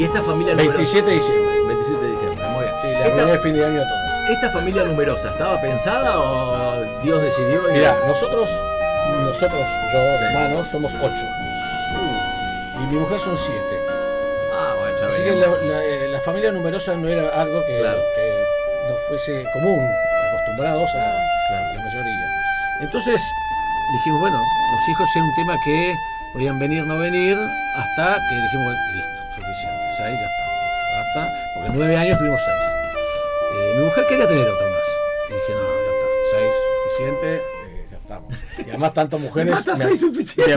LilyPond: \new Staff \with { instrumentName = "violin" } { \time 4/4 \tempo 4 = 51 gis'2 dis''4 fis''4 | dis''2 cis''4 dis''4 | f''4 fis''2 cis''4~ | cis''2~ cis''8 d''4.~ |
d''8 e''4 f''4 g''4 a''8~ | a''2~ a''8 g''4.~ | g''4 f''2 e''4 | d''2 c''2 | }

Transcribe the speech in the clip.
Y esta familia numerosa. 27 de diciembre. 27 de diciembre, muy bien. Sí, le esta, el fin de año a todos. esta familia numerosa, ¿estaba pensada o Dios decidió? y- Mirá, nosotros, nosotros, yo, Sí. hermanos, somos ocho. Y mi mujer son siete. Ah, bueno, Así que la, la- eh, la familia numerosa no era algo que, Claro. que no fuese común, acostumbrados a, Claro. a la mayoría. Entonces dijimos, bueno, los hijos eran un tema que podían venir, no venir, hasta que dijimos, bueno, listo, suficiente, seis, ya está, listo, basta, porque nueve años tuvimos seis. Eh, mi mujer quería tener otro más. Y dije, no, no, ya está, seis, suficiente, eh, ya estamos. Y además tantas mujeres Mata me, seis suficiente.